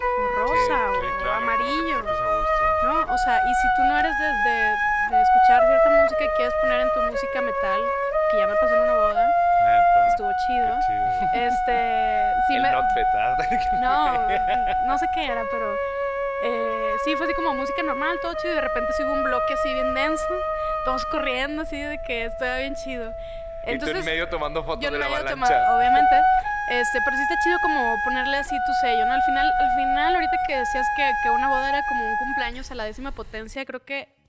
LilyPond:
\new Staff \with { instrumentName = "flute" } { \time 4/4 \tempo 4 = 59 b'4 cis''4 dis''4 fis''4 | gis''4 fis''8 e''8 dis''4 cis''4 | dis''4 f''4 fis''2~ | fis''2. cis''4~ |
cis''2 dis''2~ | dis''4 e''2.~ | e''4 fis''4 gis''2 | fis''2 gis''2 | }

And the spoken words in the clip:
o rosa Sí, o, claro, o te amarillo. sientes a gusto. ¿No? O sea, y si tú no eres de, de- de escuchar cierta música y quieres poner en tu música metal, que ya me pasó en una boda, Neta. estuvo chido. Qué chido. Este, sí el me... No, no sé qué era, pero eh, sí, fue así como música normal, todo chido, y de repente sí hubo un bloque así bien denso, todos corriendo así de que estaba bien chido. y tú en medio tomando fotos yo en de la medio avalancha. toma- obviamente. Este, pero sí está chido como ponerle así tu sello, ¿no? Al final, al final, ahorita que decías que, que una boda era como un cumpleaños a la décima potencia, creo que